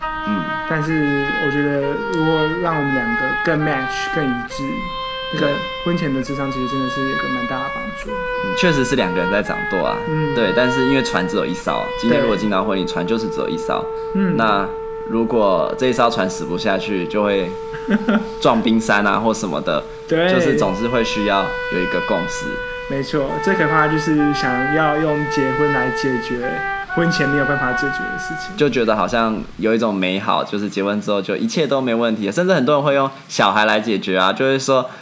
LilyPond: \new Staff \with { instrumentName = "oboe" } { \time 4/4 \tempo 4 = 67 dis'4 gis'4 ais'4 gis'4 | g'4 c''2 cis''4~ | cis''4 b'4 ais'8 gis'8 ais'4~ | ais'4 b'4 a'2~ |
a'1~ | a'2. b'4~ | b'2 a'4 g'4 | a'4. g'8 fis'2 | }